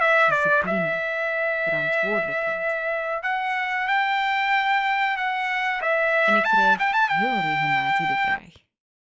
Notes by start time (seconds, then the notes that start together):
0.00 E5
0.30 D5
0.66 E5
3.23 F#5
3.87 G5
5.16 F#5
5.81 E5
6.44 A5
6.79 G5
6.93 A5
7.08 G5